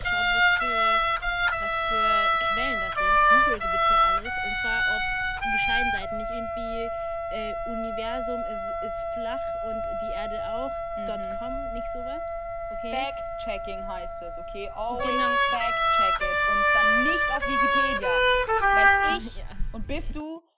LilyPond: \new Staff \with { instrumentName = "oboe" } { \time 4/4 \tempo 4 = 100 f''4 e''4 f''8 e''4.~ | e''4 d''4 e''4 fis''4~ | fis''4 g''4 e''2~ | e''1~ |
e''1~ | e''1~ | e''4 cis''4 e''4 d''4~ | d''4 cis''4 b'8. a'16 g'4 | }